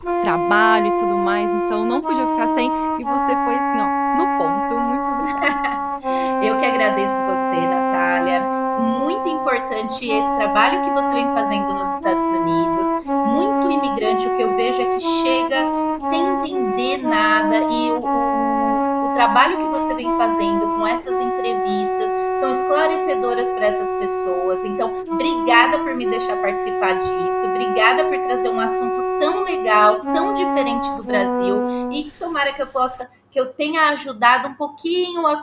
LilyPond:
\new Staff \with { instrumentName = "saxophone" } { \time 4/4 \tempo 4 = 60 f'2 dis'4 cis'4~ | cis'2 c'2~ | c'2 cis'2 | e'4 cis'4 fis'4 e'8 dis'8 |
cis'8 fis'8 dis'4 cis'4. dis'8 | e'4 fis'2.~ | fis'4 e'4 fis'2~ | fis'2 cis'4 b4 | }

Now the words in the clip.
trabalho e tudo mais, então não podia ficar sem. E você foi assim, ó, no ponto. Muito obrigada. Eu que agradeço você, Natália. Muito importante esse trabalho que você vem fazendo nos Estados Unidos. Muito imigrante, o que eu vejo é que chega sem entender nada e o, o, o trabalho que você vem fazendo com essas entrevistas são esclarecedoras para essas pessoas. Então, obrigada por me deixar participar disso, obrigada por trazer um assunto tão legal, tão diferente do Brasil e tomara que eu possa que eu tenha ajudado um pouquinho a